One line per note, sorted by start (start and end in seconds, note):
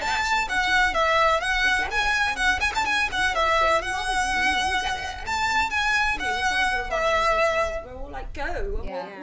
0.00 0.48 A5
0.48 0.94 F#5
0.94 1.40 E5
1.40 1.88 F#5
1.91 2.35 G#5
2.35 2.59 F#5
2.60 2.72 G#5
2.74 2.85 A5
2.85 3.09 G#5
3.11 3.35 F#5
3.35 3.81 E5
3.81 5.24 F#5
5.26 5.70 A5
5.70 6.18 G#5
6.19 6.90 F#5
6.90 7.85 E5